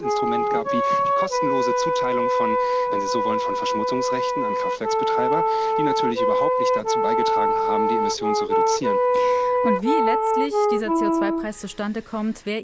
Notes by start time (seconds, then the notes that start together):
0.00 G#4
0.62 C#5
1.29 B4
4.81 A4
6.14 B4
6.83 A4
8.17 G#4
8.46 A4
8.81 B4
9.82 A4
10.48 G#4
10.82 E4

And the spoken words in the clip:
Instrument gab wie die kostenlose Zuteilung von, wenn Sie so wollen, von Verschmutzungsrechten an Kraftwerksbetreiber, die natürlich überhaupt nicht dazu beigetragen haben, die Emissionen zu reduzieren. Und wie letztlich dieser CO2-Preis zustande kommt, wer